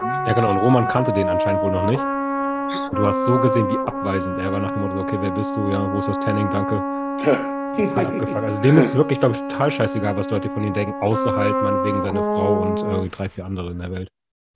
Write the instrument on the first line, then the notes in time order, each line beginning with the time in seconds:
trombone
0.00 F#4
0.96 D#4
1.95 C#4
2.91 C4
3.90 C#4
11.11 C4
12.10 G#3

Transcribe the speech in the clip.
Ja, genau. Und Roman kannte den anscheinend wohl noch nicht. Du hast so gesehen, wie abweisend er war nach dem Motto, okay, wer bist du? Ja, wo ist das Tanning? Danke. abgefuckt. Also dem ist es wirklich, glaube ich, total scheißegal, was Leute von ihm denken, außer halt meinetwegen seine Frau und äh, drei, vier andere in der Welt.